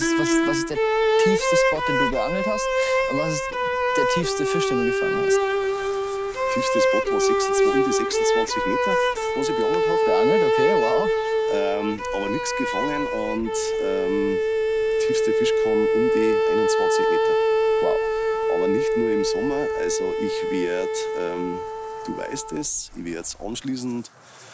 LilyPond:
\new Staff \with { instrumentName = "violin" } { \time 4/4 \tempo 4 = 85 e'4 a'4 c''8 b'8 c''4~ | c''4 b'4 g'2~ | g'4 c''4 g'4. a'8 | b'4 a'2.~ |
a'4 b'2 a'4~ | a'1~ | a'1~ | a'1 | }